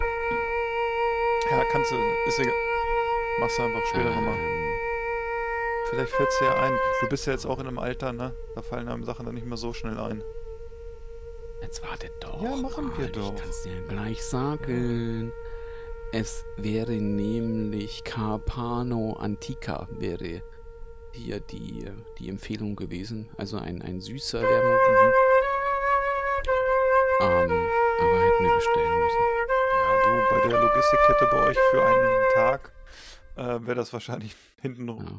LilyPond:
\new Staff \with { instrumentName = "flute" } { \time 4/4 \tempo 4 = 59 ais'1~ | ais'2 c''4 ais'4~ | ais'1~ | ais'1~ |
ais'1~ | ais'1 | c''4 cis''4 c''4 ais'4~ | ais'4 c''4 d''4 c''4 | }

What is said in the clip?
Ja, kannst du, ist egal. Machst du einfach später nochmal. ähm, Vielleicht fällt's dir ja ein. Du bist ja jetzt auch in einem Alter, ne? Da fallen einem Sachen dann nicht mehr so schnell ein. Jetzt wartet doch. Ja, machen wir mal, doch. Ich kann's dir gleich sagen. Es wäre nämlich Carpano Antica wäre hier die, die Empfehlung gewesen. Also ein, ein süßer Wermut. Mhm. Ähm, aber hätten wir bestellen müssen. Ja, du, bei der Logistikkette bei euch für einen Tag äh, wäre das wahrscheinlich hinten Ja.